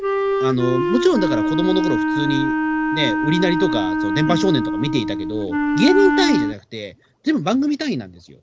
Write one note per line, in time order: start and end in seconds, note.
0.00 0.55 G4
0.56 1.10 F4
1.10 5.46 D#4
5.47 6.53 D4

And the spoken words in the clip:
あの、もちろんだから子供の頃普通にね、売りなりとか、その電波少年とか見ていたけど、芸人単位じゃなくて、全部番組単位なんですよ。